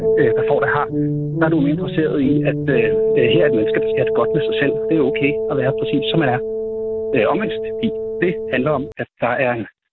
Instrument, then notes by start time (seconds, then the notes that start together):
tuba
0.00 A3
0.89 D3
1.33 E3
1.75 F#3
2.23 D3
2.70 A3